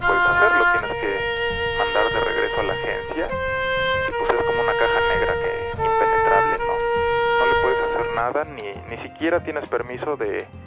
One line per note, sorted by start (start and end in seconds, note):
0.00 0.82 F4
0.82 3.28 A#4
3.29 4.11 C5
4.11 5.75 A#4
5.78 6.58 A4
6.58 8.22 A#4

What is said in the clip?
puedes hacer, lo tienes que mandar de regreso a la agencia y pues es como una caja negra que impenetrable, ¿no? No le puedes hacer nada ni, ni siquiera tienes permiso de